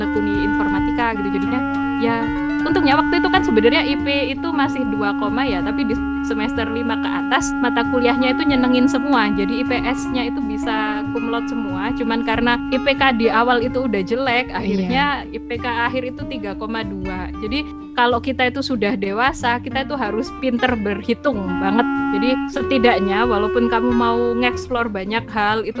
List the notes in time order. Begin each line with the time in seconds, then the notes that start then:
0.00 D4
1.12 C#4
2.17 D4
4.32 C#4
15.03 D4
21.44 C#4
22.52 F#4